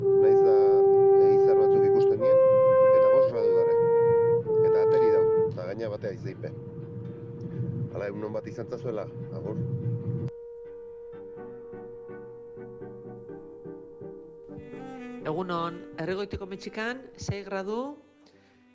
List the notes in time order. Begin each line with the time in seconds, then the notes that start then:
0.00 G4
2.19 C5
3.32 A#4
4.45 A4
5.53 A#4